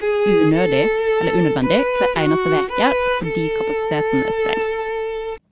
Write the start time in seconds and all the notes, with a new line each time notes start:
0.00 G#4
0.53 A4
1.62 B4
2.16 F#4
2.69 B4
3.23 A4